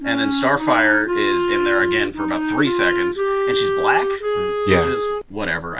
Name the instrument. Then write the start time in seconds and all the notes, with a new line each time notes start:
clarinet
0.00 C#4
0.55 D#4
1.05 F4
2.14 D#4
2.62 F4
3.15 G4
4.19 G#4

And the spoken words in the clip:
And then Starfire is in there again for about three seconds, and she's black, yeah. which is whatever.